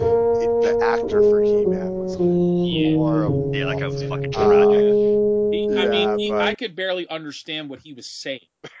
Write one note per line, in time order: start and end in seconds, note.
0.00 1.08 A#3
1.10 1.64 G#3
1.64 2.18 F#3
2.18 2.71 F3
2.71 3.25 D#3
3.26 4.35 C#3
4.39 6.55 G#3